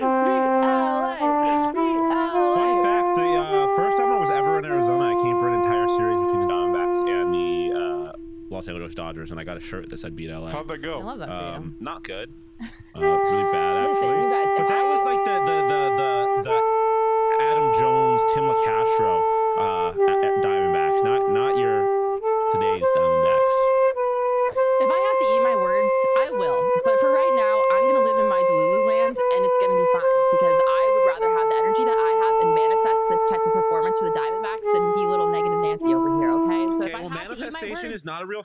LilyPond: \new Staff \with { instrumentName = "saxophone" } { \time 4/4 \tempo 4 = 52 c'4 d'8 e'8 f'4 g'4 | f'2. e'4~ | e'2.~ e'16 g'8.~ | g'2~ g'16 a'4.~ a'16~ |
a'4~ a'16 g'2 a'8 c''16~ | c''8. b'8 c''4. b'8 c''8.~ | c''4~ c''16 b'8. c''4 a'4~ | a'2 gis'4 e'4 | }